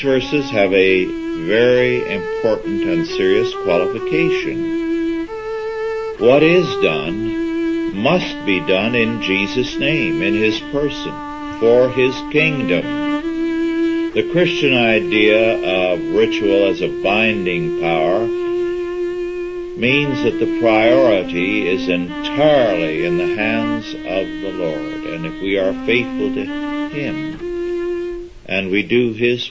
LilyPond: \new Staff \with { instrumentName = "viola" } { \time 4/4 \tempo 4 = 68 cis'4 e'4 a'4 e'8 fis'8 | g'8 fis'8 e'4 a'4 g'4 | e'4 d'2 e'4 | d'2 c'8 d'8 e'4 |
f'2 e'4 f'4~ | f'2~ f'8 d'8 e'4 | c'4 d'8 dis'8 f'8 d'8 dis'4~ | dis'4 c'4 d'8 dis'8 f'4 | }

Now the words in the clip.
verses have a very important and serious qualification. What is done must be done in Jesus' name, in His person, for His kingdom. The Christian idea of ritual as a binding power means that the priority is entirely in the hands of the Lord. And if we are faithful to Him and we do His